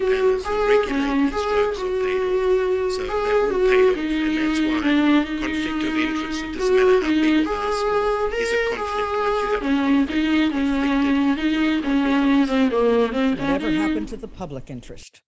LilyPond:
\new Staff \with { instrumentName = "viola" } { \time 4/4 \tempo 4 = 137 fis'4 gis'4 cis'4 gis'4 | fis'2. gis'4 | fis'4 dis'2 d'4 | dis'2. fis'4 |
dis'4 gis'2 ais'4 | gis'2 cis'4 dis'4 | cis'2 dis'4 cis'4~ | cis'8 c'8 ais4 c'8 cis'8 dis'4 | }